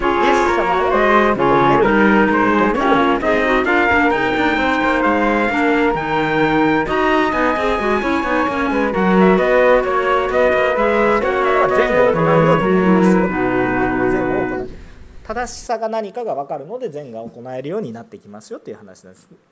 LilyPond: <<
  \new Staff \with { instrumentName = "trumpet" } { \time 4/4 \tempo 4 = 131 cis''2 dis''4 cis''4 | ais'4 c''4 cis''4 dis''4 | f''4 g''2 f''4~ | f''4 g''2 ais''4 |
gis''2.~ gis''8 fis''8 | e''8 dis''4 cis''4 dis''4 e''8~ | e''8 fis''8 e''8 dis''4 cis''4.~ | cis''8 b'2.~ b'8 | }
  \new Staff \with { instrumentName = "flute" } { \time 4/4 gis'4 ais'4 c''4 gis'4 | ais'4. gis'8 g'8 f'8 dis'4 | ais'2 c''2 | ais'2. dis''4~ |
dis''4. cis''4. b'8 ais'8~ | ais'8 b'4 cis''4 b'4.~ | b'8 cis''4. b'4. ais'8~ | ais'4 fis'2. | }
  \new Staff \with { instrumentName = "clarinet" } { \time 4/4 f'4. fis'4. f'4 | dis'2 cis'4 gis'8 fis'8 | f'8 d'8 dis'2. | d'4 dis'2 fis'4 |
dis'8 gis'8 fis'8 e'8 dis'8 cis'4 fis'8~ | fis'2.~ fis'8 gis'8~ | gis'8 fis'4. gis'16 a'16 gis'4 fis'8 | e'4 dis'2. | }
  \new Staff \with { instrumentName = "cello" } { \time 4/4 cis'8 c'8 ais4 gis4 cis4 | g4 gis4 ais4 c'4 | d'8 ais8 dis'8 d'8 c'8 ais8 gis4 | ais4 dis2 dis'4 |
b8 c'8 gis8 cis'8 b8 ais8 gis8 fis8~ | fis8 b4 ais4 b8 ais8 gis8~ | gis8 ais4 b4 e4 fis8~ | fis4 b,2. | }
>>